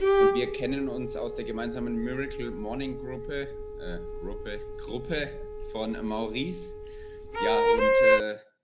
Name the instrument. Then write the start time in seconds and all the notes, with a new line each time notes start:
violin
0.00 G4
0.40 G#4
7.35 A#4
7.78 C5